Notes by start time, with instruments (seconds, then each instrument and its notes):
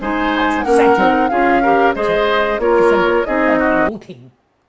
0.00 bassoon G#3, clarinet D#4, oboe C5, flute G#5
0.63 bassoon A#3, clarinet C#4, oboe A#4, flute F#5
0.96 bassoon C4, clarinet D#4
1.28 bassoon C#4, clarinet F4, oboe G#4, flute F5
1.62 clarinet G4, oboe A#4
1.94 bassoon G#3, clarinet G#4, oboe C5, flute D#5
2.58 bassoon A#3, clarinet F4, oboe A#4, flute C#5
3.24 bassoon C4, clarinet D#4, oboe G#4, flute D#5
3.59 oboe F#4